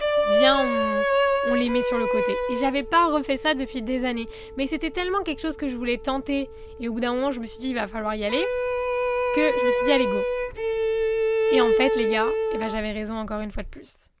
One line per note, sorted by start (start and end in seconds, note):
0.00 0.54 D5
0.54 1.65 C#5
1.67 2.74 B4
2.74 8.28 A4
8.28 10.51 B4
10.56 12.78 A4